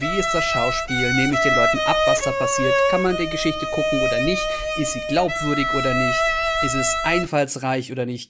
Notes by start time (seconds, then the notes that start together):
0.01 E5
0.87 F#5
1.32 E5
1.74 D#5
2.20 C#5
3.09 D#5
5.27 E5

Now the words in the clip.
Wie ist das Schauspiel? Nehme ich den Leuten ab, was da passiert? Kann man der Geschichte gucken oder nicht? Ist sie glaubwürdig oder nicht? Ist es einfallsreich oder nicht?